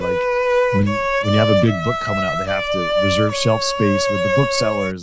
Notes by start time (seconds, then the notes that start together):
0.00 B4
0.86 C#5
1.23 D5
1.66 E5
2.47 D5
3.29 C#5